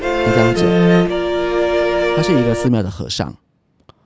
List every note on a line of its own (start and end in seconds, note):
0.00 0.54 A3
0.00 2.68 F4
0.00 0.54 C5
0.00 0.54 F5
0.54 1.06 F3
0.54 1.07 A4
0.54 1.08 D#5
1.06 2.67 A#3
1.06 2.68 A#4
1.06 2.68 D5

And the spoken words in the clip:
得奖者，他是一个寺庙的和尚。